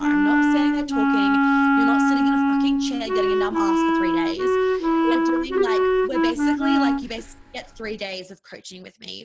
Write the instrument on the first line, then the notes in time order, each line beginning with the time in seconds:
clarinet
0.00 D4
0.86 C#4
3.06 F#4
3.50 E4
4.35 F#4
4.79 E4
5.49 F#4
5.57 G4
5.64 F#4
6.11 E4
6.34 D4
6.56 C#4